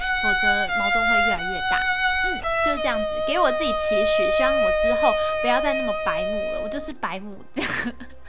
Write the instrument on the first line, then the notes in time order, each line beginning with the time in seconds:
violin
0.00 F#5
0.68 F5
1.38 F#5
2.43 E5
2.76 D#5